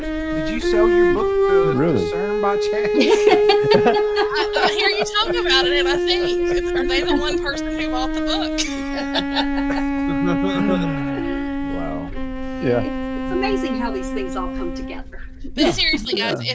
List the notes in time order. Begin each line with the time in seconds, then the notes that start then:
0.00 D#4
0.62 F4
1.17 G4
1.75 G#4
5.24 F4
7.51 D#4
8.65 C#4
12.14 C4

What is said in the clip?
Did you sell your book to, Really? to CERN by chance? I, I hear you talk about it, and I think, are they the one person who bought the book? wow yeah It's, it's amazing how these things all come together. But seriously, guys, Yeah.